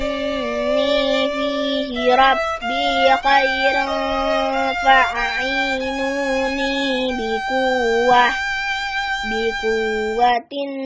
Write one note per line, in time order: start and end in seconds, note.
0.00 1.90 D5
1.95 2.59 E5
2.61 3.22 F5
3.22 3.87 G5
3.87 4.51 D#5
4.52 5.14 F5
5.14 5.79 G5
5.79 7.08 G#5
7.08 10.30 G5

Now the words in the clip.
فيه رب. بي خيرا فأعينوني بقوة بقوة